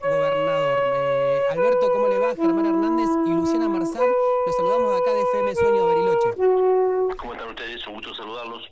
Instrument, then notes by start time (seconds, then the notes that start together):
saxophone
0.00 C#5
1.54 B4
2.34 E4
3.97 B4
5.54 A#4
6.35 F#4